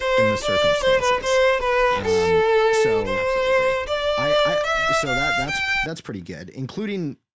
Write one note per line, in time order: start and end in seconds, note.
0.00 0.41 C5
0.41 0.81 D5
0.81 0.99 C5
0.99 1.20 B4
1.22 1.60 C5
1.60 2.00 B4
2.03 3.05 A4
3.05 3.86 C5
3.86 4.64 D5
4.64 5.04 E5
5.06 5.46 F5
5.48 5.86 G5